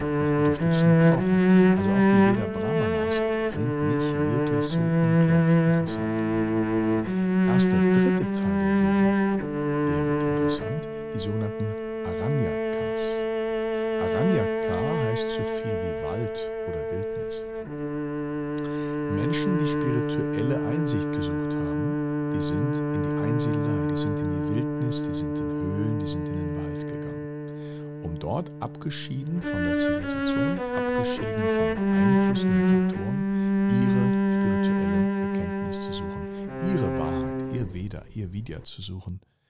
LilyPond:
\new Staff \with { instrumentName = "cello" } { \time 4/4 \tempo 4 = 51 d8 e8 fis8 g8 a4 d4 | e4 a,4 fis4 g4 | d4 a2.~ | a2. d4~ |
d1~ | d1~ | d4 d'8 cis'8 b8 a8 g8 fis8 | g2. c4 | }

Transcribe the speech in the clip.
noch unterstützend brauchen. Also auch die Veda Brahmanas sind nicht wirklich so unglaublich interessant. Erst der dritte Teil der Veden, der wird interessant, die sogenannten Aranyakas. Aranyaka heißt so viel wie Wald oder Wildnis. Menschen, die spirituelle Einsicht gesucht haben, die sind in die Einsiedelei, die sind in die Wildnis, die sind in Höhlen, die sind in den Wald gegangen, um dort abgeschieden von der Zivilisation, abgeschieden von beeinflussenden Faktoren, ihre spirituelle Erkenntnis zu suchen, ihre Wahrheit, ihr Veda, ihr Vidya zu suchen,